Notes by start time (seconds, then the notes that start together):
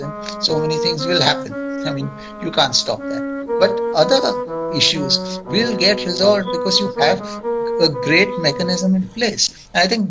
0.00 G#3
0.48 A#3
0.97 C4
1.49 C#4
1.99 G#3
2.96 C#4
3.47 A#3
3.99 B3
4.46 E3
4.93 F#3
5.43 B2
6.44 B3
6.95 A#3
7.17 G#3
7.42 A#3
7.91 B3